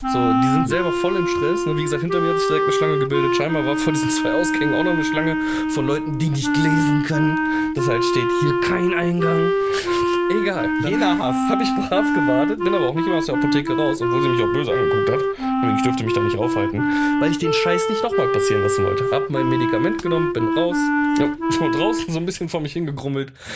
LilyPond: \new Staff \with { instrumentName = "clarinet" } { \time 4/4 \tempo 4 = 87 c'4 f'2 g'4~ | g'8 f'8 dis'2.~ | dis'4~ dis'16 d'4 dis'4 f'8.~ | f'4~ f'16 g'4 f'4 dis'8 d'16~ |
d'16 c'4 d'4 f'8 e'8 d'8 e'16~ | e'16 f'4 g'4 c'4 f'8 e'16~ | e'16 d'4 a'4 g'4.~ g'16 | e'4 f'8 e'8 d'4 e'4 | }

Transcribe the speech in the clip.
So, die sind selber voll im Stress. Ne? Wie gesagt, hinter mir hat sich direkt eine Schlange gebildet. Scheinbar war vor diesen zwei Ausgängen auch noch eine Schlange von Leuten, die nicht lesen können. Das halt steht hier kein Eingang. Egal. Jener Hass. habe ich brav gewartet, bin aber auch nicht immer aus der Apotheke raus, obwohl sie mich auch böse angeguckt hat. Und Ich dürfte mich da nicht aufhalten, weil ich den Scheiß nicht nochmal passieren lassen wollte. Hab mein Medikament genommen, bin raus, ja, schon draußen so ein bisschen vor mich hingegrummelt,